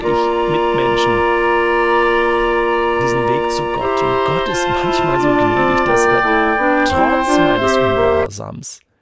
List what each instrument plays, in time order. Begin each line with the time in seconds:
0.00 bassoon A#3, clarinet F4, oboe D5, flute A#5
3.78 bassoon E4, clarinet G4, oboe C5
4.48 clarinet F4, bassoon F4, flute A5
4.83 bassoon E4
5.18 bassoon D4, oboe D5
5.54 bassoon C4
5.86 bassoon A#3, flute G5
6.22 bassoon A3, clarinet E4
6.56 bassoon B3, clarinet D4
6.88 bassoon C4, clarinet E4, oboe C5
7.25 bassoon D4, clarinet F4
7.57 bassoon C4, clarinet G4, flute E5
7.95 bassoon A#3